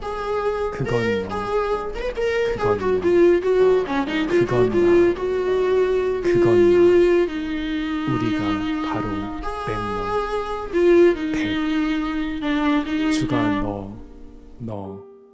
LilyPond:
\new Staff \with { instrumentName = "viola" } { \time 4/4 \tempo 4 = 140 gis'2 ais'4 gis'4~ | gis'8 ais'16 b'16 ais'4 gis'8 fis'8 f'4 | fis'4 cis'8 dis'8 f'8 fis'8 f'4 | fis'2~ fis'8 f'4.~ |
f'4 dis'2.~ | dis'2 gis'2~ | gis'4 f'4 dis'2~ | dis'4 d'4 dis'4 d'4 | }